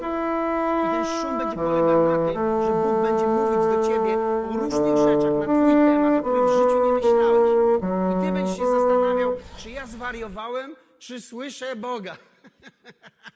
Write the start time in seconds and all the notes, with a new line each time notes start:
0.00 E4
1.55 E3
2.33 A3
4.69 D3
5.45 D4
6.23 B3
7.01 A#3
7.80 F#3
8.57 B3